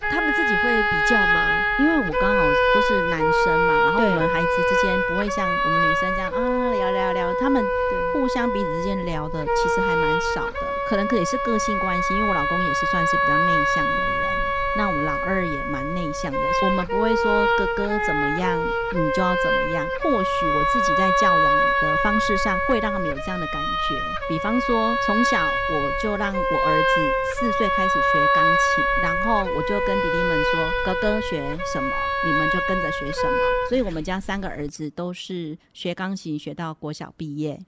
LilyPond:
\new Staff \with { instrumentName = "oboe" } { \time 4/4 \tempo 4 = 57 gis'2 b'4 ais'4 | b'4 cis''4 b'2~ | b'4 ais'4 cis''2~ | cis''2.~ cis''8 c''8 |
ais'4 gis'8 ais'8 c''4 cis''4~ | cis''2 dis''4 cis''4~ | cis''4 c''4 cis''2 | b'2 cis''4. b'8 | }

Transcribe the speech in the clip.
他们自己会比较吗？因为我刚好都是男生嘛，然后我们孩子之间不会像我们女生这样啊聊聊聊，他们对互相彼此之间聊的其实还蛮少的，可能可也是个性关系，因为我老公也是算是比较内向的人，嗯、那我们老二也蛮内向的，我们不会说哥哥怎么样，你就要怎么样。或许我自己在教养的方式上会让他们有这样的感觉，比方方说从小我就让我儿子四岁开始学钢琴，然后我就跟弟弟们说，哥哥学什么，你们就跟着学什么。所以我们家三个儿子都是学钢琴学到国小毕业。